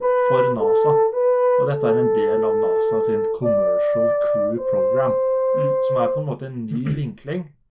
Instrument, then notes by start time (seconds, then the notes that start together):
horn
0.00 B4
0.58 A4
1.12 B4
1.70 A4
3.42 D5
4.57 C5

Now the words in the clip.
for NASA. Og dette er en del av NASA sin Commercial Crew Program, Mm. som er på en måte en ny vinkling